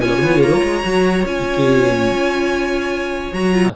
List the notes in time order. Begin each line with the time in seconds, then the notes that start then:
0.00 C#4 F4 C#5 G#5
0.22 B3
0.39 A#3 A#5
0.63 G#3
0.82 F#3 F#4
1.25 C#4 F4 G#5
3.32 F#3 F#4 A#5
3.53 F4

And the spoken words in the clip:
del hormiguero y que al